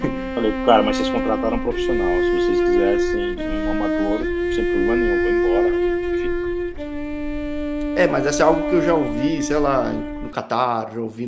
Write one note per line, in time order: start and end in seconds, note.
0.00 1.69 C4
1.72 3.37 F4
3.37 4.21 D#4
4.21 6.75 F4
6.76 10.33 D4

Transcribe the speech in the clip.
Falei pro cara, mas vocês contrataram um profissional. Se vocês quisessem um amador, sem problema nenhum, vou embora, enfim. É, mas essa é algo que eu já ouvi, sei lá, no Catar, já ouvi